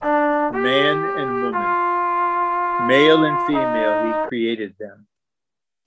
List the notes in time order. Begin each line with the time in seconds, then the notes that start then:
0.03 D4
0.53 G4
1.52 F4
3.53 D#4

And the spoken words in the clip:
man and woman, male and female, he created them.